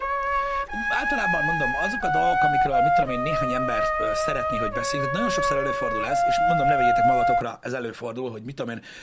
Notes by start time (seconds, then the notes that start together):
0.00 C#5
0.68 G#5
2.00 F#5
2.71 F5
3.05 D#5
4.71 C#5
6.07 F5